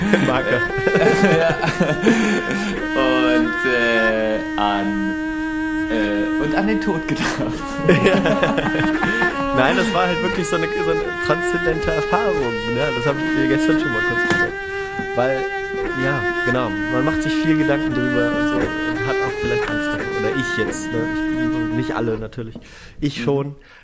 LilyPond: \new Staff \with { instrumentName = "cello" } { \time 4/4 \tempo 4 = 87 dis'8 f'8 g'4 f'2 | dis'4 f'4 dis'2~ | dis'2. cis'4~ | cis'8 dis'8 f'8 cis'8 ais'4 gis'4 |
f'4 gis'4 ais'4 dis'4 | f'4 g'2 f'4 | dis'2 d'4 dis'8 g'8 | gis'8 d'8 g'8 f'8 dis'2 | }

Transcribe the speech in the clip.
Marker. und äh, an äh, und an den Tod gedacht. Nein, das war halt wirklich so eine, so eine transzendente Erfahrung. Ne? Das habe ich dir gestern schon mal kurz gesagt. Weil ja, genau. Man macht sich viel Gedanken drüber und so und hat auch vielleicht Angst davor. Oder ich jetzt, ne? Ich, nicht alle natürlich. Ich schon.